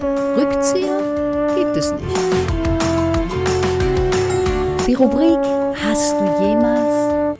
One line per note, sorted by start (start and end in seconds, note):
0.00 0.79 C#4
0.79 2.02 D4
2.05 2.47 F#4
2.48 3.29 E4
3.29 4.93 F#4
4.93 5.75 C#4
5.75 7.36 D4